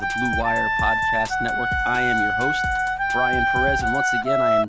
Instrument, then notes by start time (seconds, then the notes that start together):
clarinet
0.00 G5
0.43 A5
1.29 F#5
2.97 G5
3.81 F#5
4.24 E5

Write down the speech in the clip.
the Blue Wire Podcast Network. I am your host, Bryan Perez, and once again, I am